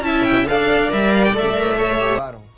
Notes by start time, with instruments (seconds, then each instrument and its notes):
0.00 cello C#4, viola E4, violin E5 A5
0.24 violin G5
0.47 cello D4, viola A4, violin D5 F5
0.89 cello G3, viola A#4, violin E5
1.13 violin F5
1.24 violin G5
1.34 cello A3, viola A4, violin E5
1.54 viola A#4
1.76 viola A4, violin C#5
1.99 viola G4